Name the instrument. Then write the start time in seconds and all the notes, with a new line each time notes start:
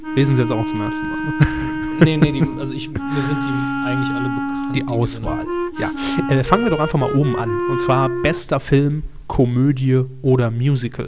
clarinet
0.00 D#4
2.94 C#4
5.22 D#4
5.44 F4
5.72 D#4
5.92 C#4
6.44 A#4
6.96 G#4
7.19 F#4
7.43 F4